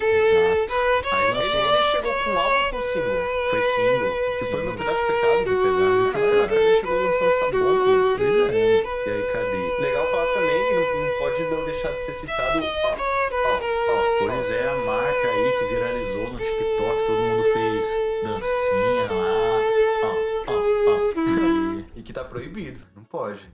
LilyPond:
\new Staff \with { instrumentName = "violin" } { \time 4/4 \tempo 4 = 88 a'4 b'8 cis''8 d''4 cis''4 | b'2. ais'4 | fis'4 gis'8 a'8 b'4 fis'4 | gis'8 a'8 b'2.~ |
b'2 e''8 dis''8 cis''8 b'8 | ais'4 b'2. | a'2. b'4 | a'2 gis'4 e'4 | }